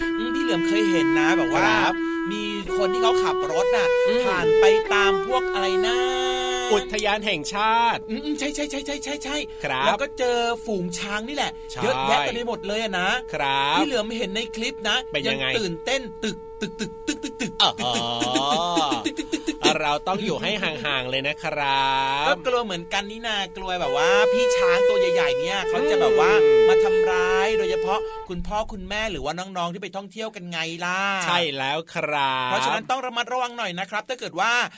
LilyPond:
\new Staff \with { instrumentName = "violin" } { \time 4/4 \tempo 4 = 68 e'2. fis'4 | b'4 a'8 g'8 fis'2 | a'1~ | a'1~ |
a'1~ | a'1~ | a'2. b'4~ | b'4 a'2. | }